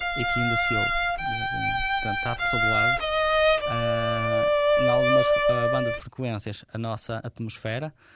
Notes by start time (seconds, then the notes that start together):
0.00 F5
1.17 G5
2.38 F5
2.99 D#5
3.60 D5